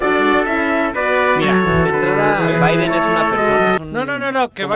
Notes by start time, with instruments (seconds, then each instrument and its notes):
0.00 cello D4, horn F#4, trumpet A4 D5
0.45 cello C#4, horn E4, trumpet E5
0.94 cello B3, horn F#4, trumpet B4 D5
1.40 cello F#3, trumpet A4 C#5
1.65 cello E3
1.90 cello D3, trumpet B4
2.36 cello E3, horn E4, trumpet G#4
2.86 cello A3, trumpet A4 C#5
3.33 cello G#3, horn F#4, trumpet D#5
3.59 cello F#3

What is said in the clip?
A ver, dime. Mira, de entrada Biden es una persona, es un no, no, no, no que va